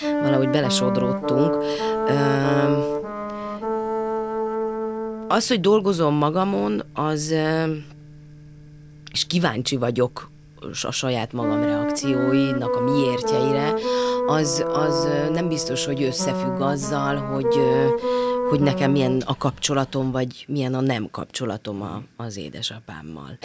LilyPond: \new Staff \with { instrumentName = "bassoon" } { \time 4/4 \tempo 4 = 100 d'4 g4 d4 a4 | d4 gis4 a2~ | a4 d2.~ | d1~ |
d2. d'4 | cis'4 b4 a4 b4 | e2. fis4 | gis4 ais4 b4 fis4 | }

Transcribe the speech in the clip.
valahogy belesodródtunk. Az, hogy dolgozom magamon, az, és kíváncsi vagyok a saját magam reakcióinak a miértjeire, az, az nem biztos, hogy összefügg azzal, hogy, hogy nekem milyen a kapcsolatom, vagy milyen a nem kapcsolatom a, az édesapámmal.